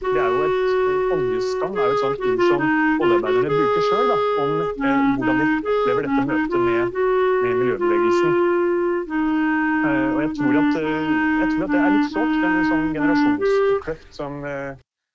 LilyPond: \new Staff \with { instrumentName = "clarinet" } { \time 4/4 \tempo 4 = 139 fis'1 | gis'4 fis'8 f'8 dis'4 f'8 fis'8 | gis'2. cis'4 | dis'4 gis'4 cis'8 dis'8 f'4 |
fis'2 f'2~ | f'4 dis'2. | d'4 dis'2 d'4 | dis'2 d'4 g'4 | }